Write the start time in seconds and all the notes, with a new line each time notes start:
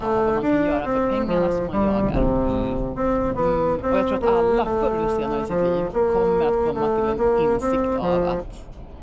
0.00 A3
0.41 D4
0.84 C4
1.26 F3
1.72 G3
2.12 C3
2.95 C4
3.35 B3
3.82 C4
4.20 A#3
4.64 A3
5.48 F3
5.93 A#3
6.74 A3
7.17 A#3
7.60 C4
8.01 F3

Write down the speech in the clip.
av vad man kan göra för pengarna som man jagar. Mm. Och jag tror att alla förr eller senare i sitt liv kommer att komma till en insikt av att